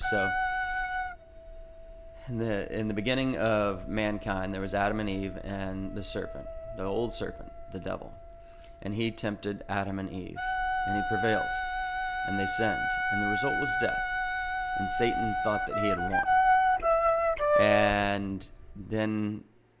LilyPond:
\new Staff \with { instrumentName = "flute" } { \time 4/4 \tempo 4 = 107 fis''2 e''2~ | e''1~ | e''1~ | e''1~ |
e''2~ e''8 fis''4.~ | fis''1~ | fis''1 | e''8 fis''16 g''16 fis''4 e''4 d''4 | }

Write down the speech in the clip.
So in the in the beginning of mankind there was Adam and Eve and the serpent, the old serpent, the devil. And he tempted Adam and Eve, and he prevailed. And they sinned, and the result was death. And Satan thought that he had won. And then